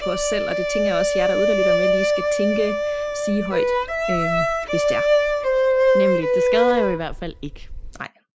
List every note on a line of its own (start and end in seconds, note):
0.00 3.51 D5
3.51 3.87 B4
3.87 4.65 E5
4.68 5.43 D5
5.43 6.21 C5
6.21 6.99 B4